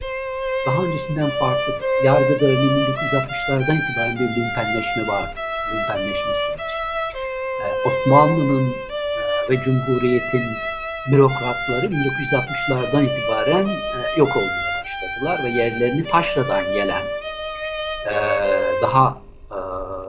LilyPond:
\new Staff \with { instrumentName = "violin" } { \time 4/4 \tempo 4 = 101 c''2 d''4 c''4 | d''4 e''8 f''8 g''4 f''4~ | f''4 e''4 d''4 e''4 | c''2. d''4 |
e''2. f''4 | g''4 f''8 dis''8 d''4 dis''4 | f''4 g''2 d''4~ | d''4 dis''4. cis''8 c''4 | }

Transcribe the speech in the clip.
Daha öncesinden farklıdır. Yargıda örneğin 1960'lardan itibaren bir lümpenleşme vardı lümpenleşme süreci. Ee, Osmanlı'nın e, ve Cumhuriyet'in bürokratları 1960'lardan itibaren e, yok olmaya başladılar ve yerlerini taşradan gelen e, daha